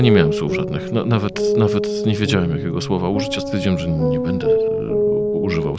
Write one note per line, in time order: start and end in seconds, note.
0.00 0.44 G#3
0.47 1.34 F#3
1.34 2.22 G#3
2.24 3.12 C#3
3.13 3.99 C#4
3.99 4.42 B3
4.42 4.86 A3
4.87 5.76 G#3